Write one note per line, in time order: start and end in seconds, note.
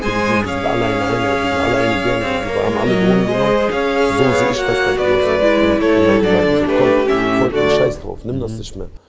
0.00 0.44 G#3
0.00 2.43 G#4
0.00 0.43 C5
0.00 0.44 G#5
0.44 2.22 C#4
0.44 3.30 C#5
0.44 2.85 F5
2.22 2.43 C4
2.43 2.65 A#3
2.43 3.28 A#4
2.65 2.86 G#3
2.85 3.26 F#3
2.85 3.70 D#5
3.26 3.68 G#3
3.26 4.54 G#4
3.26 3.72 C5
3.71 4.24 C#4
3.71 4.98 C#5
3.71 4.55 F5
4.24 4.55 B3
4.54 4.97 A#3
4.54 5.39 F#4
4.54 4.97 F#5
4.97 5.19 B3
4.97 5.79 B4
4.97 5.80 D5
5.20 5.39 A3
5.39 5.81 G#3
5.39 6.24 E4
5.79 6.03 A3
5.79 6.64 A4
5.79 6.22 C#5
6.04 6.21 G3
6.21 6.42 F#3
6.21 7.05 D4
6.21 6.65 D5
6.42 6.63 D3
6.65 7.08 A3
6.65 7.50 G4
6.65 7.08 B4
7.05 7.47 C#4
7.05 7.50 E5
7.11 7.52 A2
7.51 7.94 D3
7.51 7.93 A3
7.51 7.94 F#4
7.51 7.97 D5